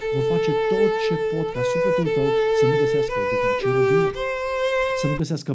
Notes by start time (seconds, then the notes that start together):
0.00 A4
1.54 B4
2.04 A4
3.09 B4
3.61 G4
4.14 C5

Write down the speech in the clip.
vor face tot ce pot ca sufletul tău să nu găsească odihna, ci robia. Să nu găsească